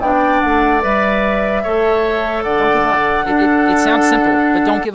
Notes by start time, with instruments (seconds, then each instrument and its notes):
0.00 bassoon B3, clarinet D4, oboe D5, flute G5
0.40 bassoon A3, flute F#5
0.81 bassoon G3, clarinet B4, flute E5
1.63 bassoon A3, clarinet A4, oboe C#5
2.42 bassoon D3, oboe D5, flute F#5
3.25 clarinet D4, bassoon D4, oboe A4